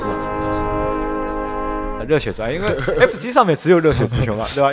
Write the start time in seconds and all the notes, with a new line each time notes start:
0.00 G#2 D#3 C4 G#4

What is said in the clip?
那比较喜欢玩那个热血足球。呃热血足球，因为 FC 上面只有热血足球嘛， 对吧？